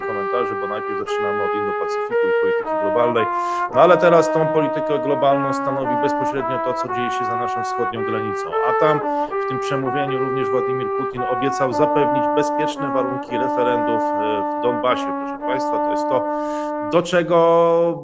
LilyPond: \new Staff \with { instrumentName = "trombone" } { \time 4/4 \tempo 4 = 113 g'2 gis'2 | ais'4 dis'4 f'4 dis'4~ | dis'2 cis'4 d'4 | e'4 fis'2 g'4 |
a'4 d'8 g'4 fis'8 g'4~ | g'4 fis'4 d'2 | cis'4 d'2. | cis'4 d'2. | }